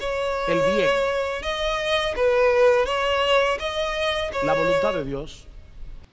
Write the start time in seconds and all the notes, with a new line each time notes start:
0.00 C#5
1.42 D#5
2.16 B4
2.86 C#5
3.59 D#5
4.32 C#5